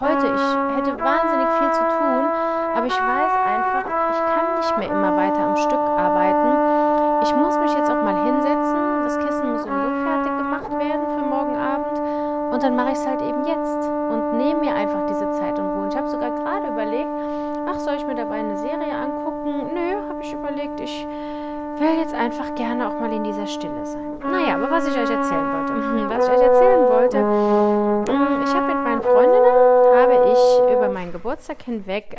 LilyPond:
\new Staff \with { instrumentName = "trombone" } { \time 4/4 \tempo 4 = 62 cis'4 e'2 fis'4 | e'4 d'2.~ | d'2 cis'4 d'4~ | d'1~ |
d'1~ | d'1~ | d'4 cis'2 b4 | gis4 cis'4 b2 | }